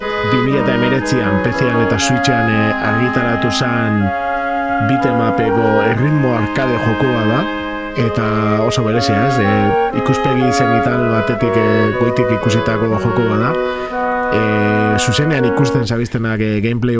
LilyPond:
<<
  \new Staff \with { instrumentName = "flute" } { \time 4/4 \tempo 4 = 121 dis''2 b'4 cis''4 | f''4 dis''2. | f''2. g''4 | gis''1 |
dis''2 f''4 g''4 | gis''4 f''4 e''2 | dis''4 cis''2 dis''4~ | dis''2. cis''4 | }
  \new Staff \with { instrumentName = "oboe" } { \time 4/4 b'4 ais'4 gis'2~ | gis'1~ | gis'2. ais'4 | c''1~ |
c''2 cis''2 | dis''4 cis''4 b'4 cis''4~ | cis''8 b'4. ais'4 b'4 | fis'1 | }
  \new Staff \with { instrumentName = "clarinet" } { \time 4/4 gis'4 dis'2 cis'4~ | cis'4 c'2. | cis'1 | dis'1 |
gis'2. ais'4 | gis'2. fis'4~ | fis'4 gis'4 fis'2 | b2. cis'4 | }
  \new Staff \with { instrumentName = "bassoon" } { \time 4/4 gis4 g4 gis8 fis8 e8 dis8 | cis4 gis2. | cis'2 b4 ais4 | gis1~ |
gis2 cis'4 c'8 ais8 | c'4 cis'4 gis4 ais4 | b4 e4 fis4 b,4 | b2. ais4 | }
>>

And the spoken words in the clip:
2008an, PC-an eta Switchean eh, argitaratu zen bitemapeko erritmo arkade jokoa da, eta oso berezia, ez? E, ikuspegi zenital batetik e, goitik ikusitako jokoa da. E, zuzenean ikusten zabiztenak e, gameplay